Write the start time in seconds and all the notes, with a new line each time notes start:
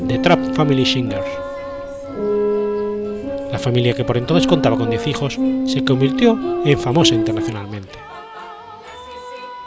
0.00 C4
1.07 C#4
2.16 G#3
3.22 C#4
4.31 C4
4.84 A#3
5.36 C4
6.42 F4
6.98 E4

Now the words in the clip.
The Trap Family Singers. La familia, que por entonces contaba con 10 hijos, se convirtió en famosa internacionalmente.